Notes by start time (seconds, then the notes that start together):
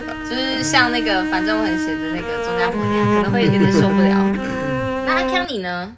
0.00 D#4
2.19 A#3
2.72 G#3
3.25 G3
4.36 C4